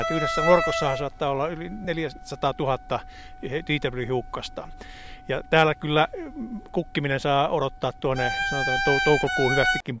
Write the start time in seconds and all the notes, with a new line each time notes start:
0.00 E5
1.08 F#5
8.15 G5
9.26 F#5